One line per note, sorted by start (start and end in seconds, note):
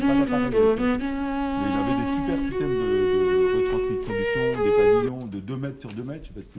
0.00 0.25 C#4
0.27 0.52 B3
0.52 0.77 A3
0.77 0.99 B3
0.99 2.51 C#4
2.51 4.04 F#4
4.08 4.54 A#4
4.54 5.05 G#4